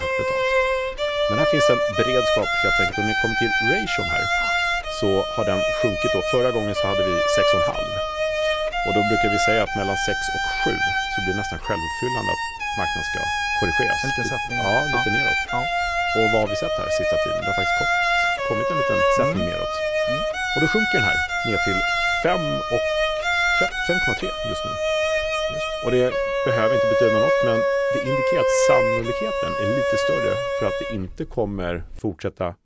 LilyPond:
\new Staff \with { instrumentName = "violin" } { \time 4/4 \tempo 4 = 62 c''4 d''4 dis''8 f''8 g''4 | f''4 dis''2 d''4 | dis''4 f''4 g''2 | ais''4 gis''2 g''4 |
f''4 dis''4 f''4 cis''4 | dis''4 fis''4 f''4 dis''4 | f''8 fis''8 dis''2 cis''4~ | cis''4 c''4 cis''2 | }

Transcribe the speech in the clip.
högt betalt. Men här finns en beredskap helt enkelt och när det kommer till ration här så har den sjunkit då. Förra gången så hade vi 6,5 och då brukar vi säga att mellan 6 och 7 så blir det nästan självuppfyllande att marknaden ska korrigeras. En liten sättning. Ja, lite ja. neråt. Ja. Och vad har vi sett här sista tiden? Det har faktiskt kommit, kommit en liten sättning mm. neråt. Mm. Och då sjunker den här ner till 5,3 just nu. Just. Och det behöver inte betyda något, men det indikerar att sannolikheten är lite större för att det inte kommer fortsätta